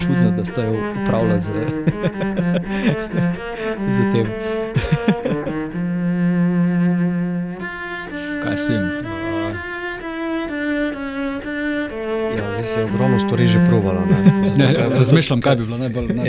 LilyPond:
\new Staff \with { instrumentName = "cello" } { \time 4/4 \tempo 4 = 126 f4 ais8 gis8 g8 f8 dis4 | gis8 g8 f8 g8 a8 f8 ais8 a8 | g4 a4 ais4 d8 dis8 | f1 |
f'4 d'2 e'4 | f'4 e'4 d'4 cis'4 | d'4 a4 ais8 a8 g4 | f4 g2 c4 | }